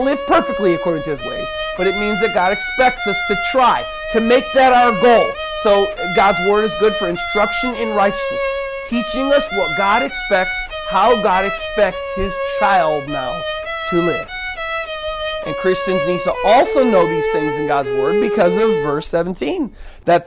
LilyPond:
\new Staff \with { instrumentName = "violin" } { \time 4/4 \tempo 4 = 101 cis''2 dis''4 f''4 | fis''4 f''4 dis''2 | cis''4 dis''4 f''4 dis''4 | f''4 cis''2 dis''4 |
f''4 fis''4 dis''4 e''8 dis''8 | cis''2 dis''4 e''4 | fis''8 e''8 dis''4 cis''4. b'8 | a'2 gis'4 a'4 | }